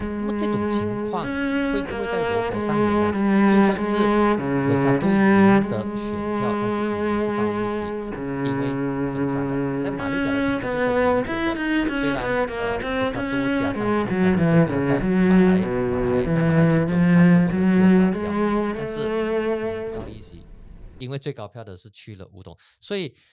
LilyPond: \new Staff \with { instrumentName = "cello" } { \time 4/4 \tempo 4 = 96 gis2 cis'4 ais4 | gis4 g4 gis4 cis4 | g4 gis2.~ | gis4 cis2. |
cis'4 b4 e'8 dis'8 cis'8 b8 | ais8 c'8 cis'4 gis8 fis8 e8 cis8 | fis4 b,4 e4 f4 | fis4 gis4 a2 | }